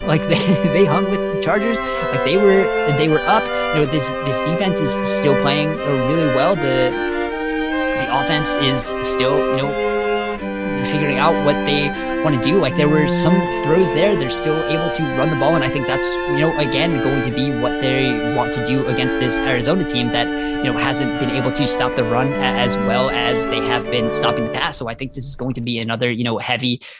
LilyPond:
<<
  \new Staff \with { instrumentName = "violin" } { \time 4/4 \tempo 4 = 78 d''2 e''4 f''4 | g''8 f''8 dis''4 d''4. dis''8~ | dis''8 f''8 g''16 f''16 g''2 dis''8~ | dis''8 f''4 g''2~ g''8~ |
g''8 a''2 g''4.~ | g''8 a''4. g''8 fis''4.~ | fis''8 g''4 fis''2~ fis''8~ | fis''4 e''2 d''4 | }
  \new Staff \with { instrumentName = "violin" } { \time 4/4 b'2 c''2 | d''4 c''4 b'4. c''8~ | c''8 ais'4. c''8 d''4 c''8~ | c''4. b'2 c''8~ |
c''2~ c''8 d''4 c''8~ | c''4. a'2~ a'8~ | a'1 | b'2 a'8 g'8 fis'4 | }
  \new Staff \with { instrumentName = "viola" } { \time 4/4 g'2. a'4 | g'1~ | g'8 f'4 dis'4 d'4 g'8~ | g'8 gis'4 d'2 e'8~ |
e'8 f'2. e'8~ | e'8 f'4 e'4 d'4.~ | d'8 e'4 d'2~ d'8~ | d'2 cis'4 a4 | }
  \new Staff \with { instrumentName = "cello" } { \time 4/4 g2 c'8 b8 a4 | b4 c'4 g4. c'8 | d'8 dis'8 d'8 dis'4 b4 c'8~ | c'8 gis4 g2 c'8~ |
c'8 f4 a4 ais4 c'8~ | c'8 f'4 cis'4 d'4.~ | d'8 cis'4 d'2 cis'8 | b8 a8 g4 a4 d4 | }
>>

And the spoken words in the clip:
Like they they hung with the Chargers. Like they were they were up. You know this this defense is still playing really well. The the offense is still you know figuring out what they want to do. Like there were some throws there, they're still able to run the ball. And I think that's, you know, again, going to be what they want to do against this Arizona team that, you know, hasn't been able to stop the run as well as they have been stopping the pass. So I think this is going to be another, you know, heavy,